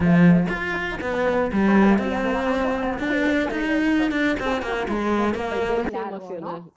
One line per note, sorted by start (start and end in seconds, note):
0.00 0.47 F3
0.48 0.98 F4
1.01 1.51 B3
1.52 1.98 G3
1.98 2.98 C4
2.98 3.48 D4
3.50 4.11 D#4
4.11 4.36 D4
4.39 4.62 C4
4.62 4.87 A#3
4.88 5.34 G#3
5.34 5.84 A#3